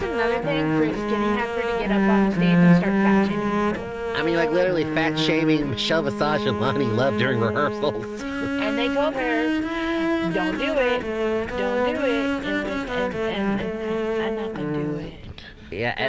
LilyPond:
\new Staff \with { instrumentName = "cello" } { \time 4/4 \tempo 4 = 128 ais4 dis4 gis4 ais4 | g4 f4 g4 gis4 | ais2 dis2 | gis1~ |
gis4. cis'2 dis'8~ | dis'8 e'4. dis'8 cis'8 b8 a8~ | a8 b4 cis'4 d'8 cis'8 b8 | a8 g8 a2 d4 | }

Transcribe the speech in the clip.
another thing for a skinny heifer to get up on stage and start fat shaming people. I mean, like literally fat shaming Michelle Visage and Loni Love during rehearsals. And they told her, "Don't do it, don't do it." And when and and, and I'm not gonna do it. yeah,